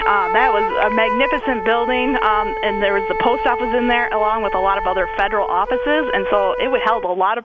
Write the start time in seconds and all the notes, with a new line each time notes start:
0.00 A4
0.69 B4
1.41 A4
5.65 B4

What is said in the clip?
Uh, that was a magnificent building, um, and there was the post office in there, along with a lot of other federal offices, and so it held a lot of